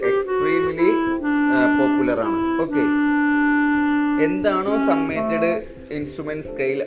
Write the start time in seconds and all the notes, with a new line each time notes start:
0.00 G4
0.24 F#4
0.73 E4
1.19 D4
2.21 E4
2.68 D4
4.63 C#4
5.12 A3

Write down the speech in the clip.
എക്സ്ട്രീംലി പോപ്പുലർ ആണ്. ഓക്കെ എന്താണോ സമ്മേറ്റഡ് ഇൻസ്ട്രുമെന്റ് സ്കെയിൽ